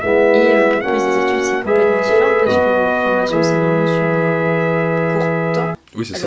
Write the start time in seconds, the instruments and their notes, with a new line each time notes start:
0.00 tuba G#3, trombone B3, horn E4, trumpet E5
0.80 tuba A#3, trombone C#4, horn F#4, trumpet F#5
1.63 tuba G#3, trombone G#4, horn B4, trumpet E5
2.08 tuba A3
2.46 tuba B3, trombone F#4, trumpet D#5
3.29 tuba E3, trombone G#4, trumpet E5